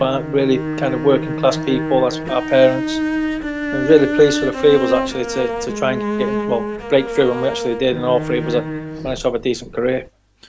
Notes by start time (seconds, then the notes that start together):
0.00 D#3
2.27 D#4
3.42 D4
4.53 C4
5.10 A#3
5.67 G#3
6.79 A#3
7.91 D#3